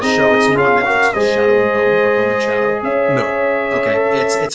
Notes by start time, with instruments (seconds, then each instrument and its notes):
0.00 tuba C4, trombone D#4, horn G#4, trumpet D#5
0.55 tuba C#4, trombone F4, trumpet F5
0.85 trombone F#4, horn A#4
1.13 tuba G#3, trombone G#4, horn C5, trumpet D#5
2.82 tuba C#4, horn C#5, trumpet E5
3.93 trombone A4